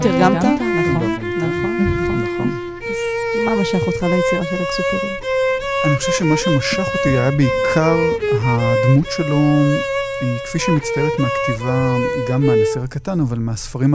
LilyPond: \new Staff \with { instrumentName = "violin" } { \time 4/4 \tempo 4 = 150 c'4 d'8 f'4 e'8 f'4~ | f'2. ais'4~ | ais'2 c''4 cis''4~ | cis''4 c''4 cis''4 c''8 ais'8 |
c''8 cis''2 c''4 ais'8~ | ais'8 gis'8 ais'8 c''4 cis''4.~ | cis''2~ cis''8 b'8 ais'4 | cis''4 b'2 a'4 | }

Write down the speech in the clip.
תרגמת? כן. נכון, נכון, נכון. נכון. אז מה משך אותך ליצירה של אקסופרי? אני חושב שמה שמשך אותי היה בעיקר הדמות שלו היא כפי שמצטיירת מהכתיבה, גם מהנסיר הקטן, אבל מהספרים